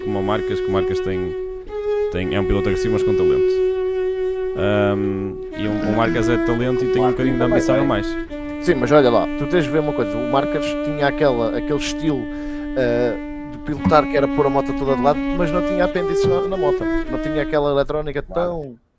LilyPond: \new Staff \with { instrumentName = "viola" } { \time 4/4 \tempo 4 = 109 fis'2. gis'4 | fis'1~ | fis'2 dis'4 e'4 | fis'4 e'2 d'4~ |
d'1~ | d'1~ | d'4 cis'2 b8 cis'8 | d'4 g'4 fis'8 e'8 dis'4 | }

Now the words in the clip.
como o Marcas, que o Marcas tem, tem, é um piloto agressivo, mas com talento. Ahm, e o, o Marcas é de talento e tem um bocadinho de ambição a mais. Sim, mas olha lá, tu tens de ver uma coisa: o Marcas tinha aquela, aquele estilo eh, de pilotar que era pôr a moto toda de lado, mas não tinha apêndice na, na moto, não tinha aquela eletrónica tão